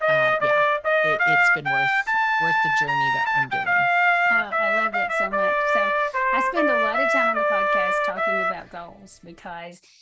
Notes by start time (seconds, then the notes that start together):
0.00 D#5
0.40 D5
0.84 D#5
1.19 F5
1.64 G5
2.06 A5
2.87 A#5
3.25 A5
3.50 G5
3.65 F5
4.50 E5
4.92 F5
5.09 E5
5.32 D5
6.13 C5
6.55 D5
6.93 E5
7.34 D5
8.16 E5